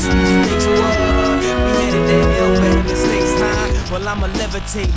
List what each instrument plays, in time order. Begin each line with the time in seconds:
0.00 cello F#3, viola C#4, violin A#4 F#5
0.47 cello G#3, viola B3, violin G#4 E5
0.95 cello A#3, viola C#4, violin F#4
1.42 viola B3, cello B3, violin D#5
1.88 cello E3, violin G#4 C#5
2.35 cello F#3, viola A#3, violin F#4
2.61 violin E4
2.82 cello B2, viola F#3, violin D#4 B4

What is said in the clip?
sweet stakes. What? We headed to hell for heaven's sakes, huh? Well, I'ma levitate,